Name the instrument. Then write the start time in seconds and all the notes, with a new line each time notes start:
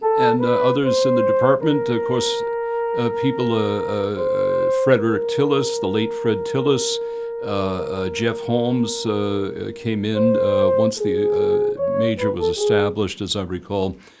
horn
0.01 A4
0.39 B4
0.82 C5
1.60 A#4
4.15 C5
4.95 A#4
10.13 C5
10.96 G#4
11.75 C#5
12.17 B4
12.39 A4
12.57 G#4